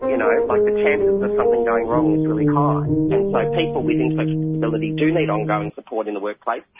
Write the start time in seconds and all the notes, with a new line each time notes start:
0.01 C4
0.23 A#3
0.49 G#3
0.98 G3
1.19 G#3
1.41 A#3
1.92 D#3
2.37 D3
2.86 D#3
3.08 G3
3.32 A#3
3.79 D#3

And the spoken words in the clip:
You know, like the chances of something going wrong is really high. And so people with intellectual disability do need ongoing support in the workplace.